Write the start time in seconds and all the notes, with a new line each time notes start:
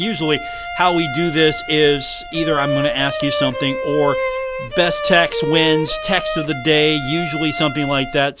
0.00 F5
2.34 D5
2.96 D#5
3.21 D5
3.52 C5
4.71 D5
5.30 A#4
5.87 D#5
6.49 F5